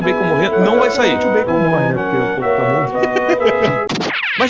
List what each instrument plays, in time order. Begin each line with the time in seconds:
0.00 tuba B3, trombone E4, horn G#4, trumpet G#5
0.48 tuba A3, horn C#5, trumpet F#5
0.96 tuba B3, trombone D#4, horn B4
1.46 tuba E3, trombone E4, trumpet G#5
1.71 trombone D#4
1.93 tuba F#3, trombone C#4, horn A#4, trumpet F#5
2.39 tuba A#3, trombone F#4, horn C#5, trumpet E5
2.90 tuba B3, horn B4, trumpet D#5
3.37 tuba A#3, trombone G#4, trumpet E5
3.61 tuba G#3